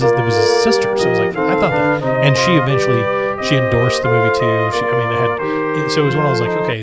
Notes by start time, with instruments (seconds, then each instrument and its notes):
0.00 trombone A#3, tuba A#3, horn F4, trumpet D5
0.33 tuba A3
0.64 tuba G3, horn G4
0.98 tuba F3, trumpet D#5
1.32 tuba D#3, trombone C4, horn A4, trumpet F5
1.67 tuba D3, trombone D4, horn B4
2.00 tuba C3, trombone D#4, horn C5, trumpet D#5
2.36 trombone F4
2.66 tuba G3, trombone G4, horn B4, trumpet D5
3.37 tuba C4, horn C5, trumpet D#5
3.70 tuba A#3
4.03 tuba A3, trombone F4, trumpet F5
4.38 trumpet D#5
4.71 tuba A#3, horn A#4, trumpet D5
5.38 tuba D#3, trombone G4, trumpet C5
6.06 tuba F3, trombone F4, horn A4
6.42 trombone D#4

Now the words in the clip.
his, it was his sister. So it was like I thought that, and she eventually she endorsed the movie too. She, I mean, it had so it was when I was like, okay,